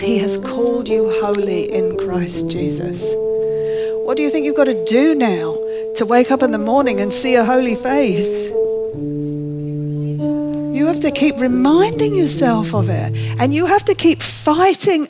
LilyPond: \new Staff \with { instrumentName = "tuba" } { \time 4/4 \tempo 4 = 141 g4 c'4 a4 gis4 | a8 g8 f8 e8 d8 f8 a4~ | a1~ | a2. d'8 cis'8 |
b4 ais4 b8 a8 gis4 | a4 d2. | d'2 cis'4 fis8 e8 | d4 e4 a,2 | }